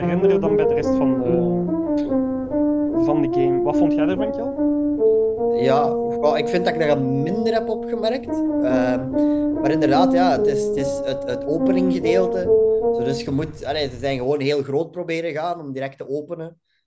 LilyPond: \new Staff \with { instrumentName = "tuba" } { \time 4/4 \tempo 4 = 145 f8 g8 gis8 ais8 c'4 f4 | e'8 d'8 c'4 d'4 e'4 | f'4 d'4 cis'4 d'4 | a4 ais2.~ |
ais1 | dis'8 d'8 c'4 d'4 dis'4 | c'4 gis4 cis'2 | c'4 ais4 a4 ais4 | }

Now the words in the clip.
renderen dan bij de rest van de, van de game. Wat vond jij ervan, Kjell? Ja, ik vind dat ik dat minder heb opgemerkt. Ehm, maar inderdaad, ja, het is het, is het, het openinggedeelte. Dus je moet, allee, ze zijn gewoon heel groot proberen gaan om direct te openen.